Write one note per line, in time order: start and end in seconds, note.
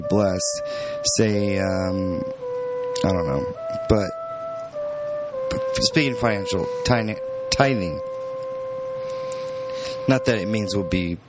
0.00 1.18 D5
1.23 2.39 C5
2.39 3.55 B4
3.55 4.72 E5
4.73 5.32 D5
5.32 5.90 C5
5.90 7.07 B4
7.10 11.18 C5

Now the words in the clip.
blessed. Say, um, I don't know, but, but speaking financial, tithing, tithing. Not that it means we'll be